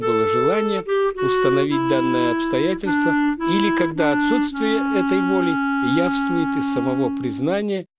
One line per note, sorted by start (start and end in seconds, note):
0.00 0.84 A4
0.85 1.13 G4
1.14 1.67 F#4
1.67 2.79 E4
2.83 3.36 D4
3.36 3.93 E4
3.94 4.50 D4
4.50 7.59 C#4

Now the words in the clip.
было желания установить данное обстоятельство, или когда отсутствие этой воли явствует из самого признания